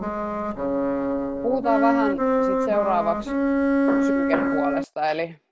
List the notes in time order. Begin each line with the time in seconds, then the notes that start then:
0.00 G#3
0.55 C#3
1.61 C#4
2.16 C4
2.69 G#3
3.25 C#4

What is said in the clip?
Puhutaan vähän sit seuraavaksi psyykepuolesta, eli